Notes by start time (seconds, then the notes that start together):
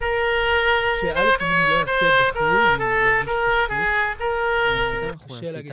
0.01 A#4
1.14 C5
1.39 C#5
1.86 C5
2.35 A#4
2.78 A4
3.26 A#4
3.68 G#4
4.19 A#4